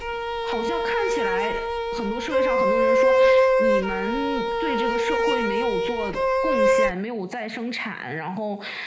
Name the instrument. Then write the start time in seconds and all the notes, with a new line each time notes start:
violin
0.00 A#4
2.29 C5
3.81 A#4
6.14 C5